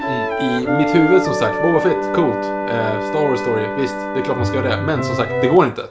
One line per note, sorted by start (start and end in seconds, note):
0.00 0.62 C#4
0.00 0.62 E4
0.00 1.87 A4
0.00 0.30 A5
0.30 0.61 G5
0.63 4.94 D4
0.63 1.26 D4
0.63 1.24 F5
1.24 1.88 F#3
1.24 1.86 D5
1.87 4.35 G3
1.87 5.57 G4
1.87 4.95 B4
4.37 4.95 G2
4.94 5.57 C3
4.94 5.25 C4
4.94 5.57 E5
5.26 5.56 B3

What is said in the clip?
Mm. I mitt huvud som sagt, Boba Fett, coolt. Eh, Star Wars story, visst, det är klart man ska göra det. Men som sagt, det går inte.